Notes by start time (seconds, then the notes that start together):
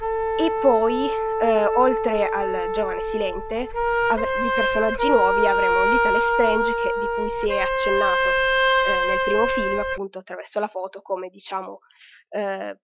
0.00 A4
3.73 A#4
4.16 C5
4.98 A#4
7.48 C5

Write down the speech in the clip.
e poi eh, oltre al giovane silente avr- di personaggi nuovi avremo l'Itale Strange che, di cui si è accennato eh, nel primo film appunto attraverso la foto come diciamo